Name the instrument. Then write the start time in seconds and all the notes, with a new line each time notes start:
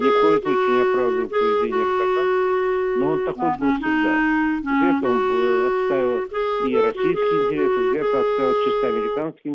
clarinet
0.00 G#4
0.42 F#4
1.29 G#4
1.68 F#4
3.35 B3
3.58 C#4
3.79 D#4
4.62 C#4
5.01 F#4
6.31 G#4
6.70 A4
6.94 F#4
7.13 G#4
7.53 F#4
7.98 G#4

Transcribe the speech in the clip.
ни в коем случае не оправдываю поведение Эрдогана, но он такой был всегда. Где-то он э, отставил и российские интересы, где-то отставил чисто американские